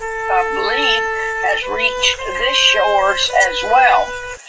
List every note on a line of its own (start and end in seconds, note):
0.00 1.62 A4
1.62 2.16 B4
2.17 3.26 C5
3.28 4.37 B4